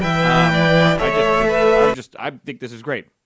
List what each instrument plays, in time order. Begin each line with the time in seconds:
0.00 cello E3, viola B4, violin E5 G5
0.53 violin D5
0.98 cello A3, viola A4, violin C#5 E5
1.48 violin B4